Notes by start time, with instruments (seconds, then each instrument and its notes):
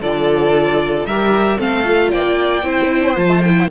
0.00 cello D3, viola F4, violin A4 D5
1.05 cello G3, viola G4, violin A#4 E5
1.57 cello A3, viola C4, violin A4 F5
1.83 viola F4
2.10 cello A#3, violin D5 G5
2.62 cello C4, viola E4, violin C5
3.15 cello F3, viola F4, violin A5
3.41 viola E4, violin G5